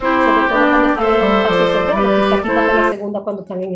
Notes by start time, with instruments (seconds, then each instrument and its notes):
0.00 bassoon C4, clarinet E4, oboe G4, flute C5
0.49 bassoon B3, clarinet D4, flute D5
0.94 bassoon A3, clarinet A4, flute E5
1.01 oboe C5
1.20 bassoon G3
1.47 bassoon F3, flute D5
1.92 bassoon G3, clarinet G4, oboe B4
2.42 bassoon A3, clarinet E4, oboe A4, flute C5
2.71 clarinet F4